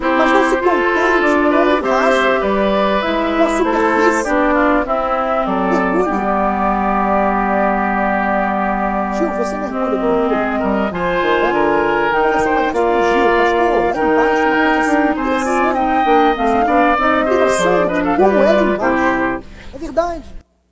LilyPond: <<
  \new Staff \with { instrumentName = "flute" } { \time 4/4 \tempo 4 = 99 c''2 d''4 e''4 | d''4 e''4 c''4 d''4 | e''4 d''2.~ | d''1 |
dis''2 gis''2 | g''4 f''2 g''4~ | g''4 gis''4 g''4 f''4 | dis''4 d''8 dis''16 f''16 d''4 c''4 | }
  \new Staff \with { instrumentName = "oboe" } { \time 4/4 g'4 a'4. b'8 c''4 | b'2 a'4 g'8 f'8 | e'4 a'4 g'2~ | g'1~ |
g'4 gis'8 ais'8 c''4 ais'4~ | ais'8 c''8 d''2 ais'4~ | ais'4 c''8 d''8 dis''4. d''8~ | d''8 c''4 b'16 a'16 b'4 g'4 | }
  \new Staff \with { instrumentName = "clarinet" } { \time 4/4 e'4 f'2 g'4~ | g'4 e'2 d'4 | c'2 b2~ | b1 |
c'2 f'2 | dis'4 f'2 dis'4~ | dis'4. f'8 dis'8 d'8 c'8 d'8 | dis'8 g'8 gis'8 d'8 g'8 f'8 e'4 | }
  \new Staff \with { instrumentName = "bassoon" } { \time 4/4 c'4 f'8 e'8 d'4 c'4 | g4 gis4 a4 b4 | c'4 fis4 g2~ | g1 |
c'8 ais8 gis8 g8 f8 dis8 d4 | dis4 ais2 dis4 | dis'8 d'8 c'4. ais8 a8 b8 | c'4 f4 g4 c4 | }
>>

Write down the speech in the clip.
Mas não se contente com o raso, com a superfície. Mergulhe. Gil, você mergulha, não mergulha? É? Eu conversei uma vez com o Gil, pastor, lá embaixo é uma coisa assim interessante. Você não, não tem noção do que como é lá embaixo. É verdade.